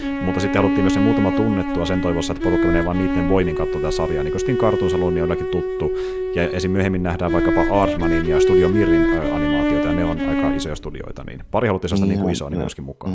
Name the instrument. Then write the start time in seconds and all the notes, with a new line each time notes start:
viola
0.00 C#4
2.40 E4
2.92 C#4
3.40 F#4
7.27 E4
7.73 D4
8.00 E4
8.24 F#4
8.72 E4
9.22 D4
10.16 C#4